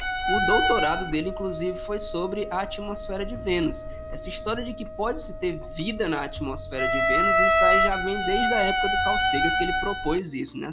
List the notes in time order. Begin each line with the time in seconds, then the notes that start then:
0.00 F#5
1.13 D#5
6.77 E5
7.91 F#5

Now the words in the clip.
o doutorado dele, inclusive, foi sobre a atmosfera de Vênus. Essa história de que pode-se ter vida na atmosfera de Vênus, isso aí já vem desde a época do Carl Sagan que ele propôs isso, né?